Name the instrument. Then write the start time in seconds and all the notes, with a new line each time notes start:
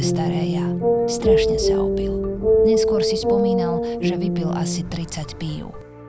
tuba
0.00 F3
0.80 A#3
1.23 A3
1.60 G3
2.41 A3
3.22 A#3
4.00 F3